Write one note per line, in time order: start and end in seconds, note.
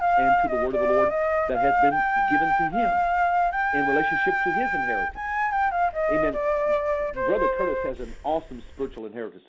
0.00 0.47 F5
0.47 0.67 D#5
0.72 1.09 D5
1.09 1.50 D#5
1.53 1.90 F5
1.90 2.71 G5
2.71 3.51 F5
3.51 5.12 G5
5.15 5.51 G#5
5.51 5.71 G5
5.71 5.91 F5
5.92 6.32 D#5
6.33 7.13 D5
7.15 7.95 C5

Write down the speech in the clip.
and to the word of the Lord that has been given to him in relationship to his inheritance. Amen. Brother Curtis has an awesome spiritual inheritance.